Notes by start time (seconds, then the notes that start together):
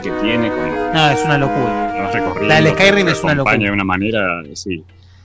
0.00 B3 D#4 F#4 D#5
0.24 F4 D5
0.47 F#4 D#5
0.69 G#4 F5
0.91 A#3 A#4 F#5
1.38 G#3 B4 F5
1.89 A#3 A#4
2.09 D4
2.33 D#3 G4 D#5